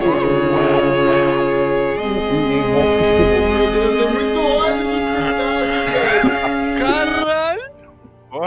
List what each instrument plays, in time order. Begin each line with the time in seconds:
0.00 cello C#3, viola F4, violin G#4 C#5
1.96 cello G#3, viola C4, violin D#5
4.62 viola C#4, cello C#4, violin F5
6.92 viola D#4, violin F#5